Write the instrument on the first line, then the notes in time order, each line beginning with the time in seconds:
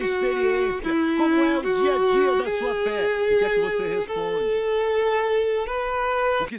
violin
0.00 F#4
0.84 E4
1.63 F#4
2.44 G#4
4.07 A4
5.66 B4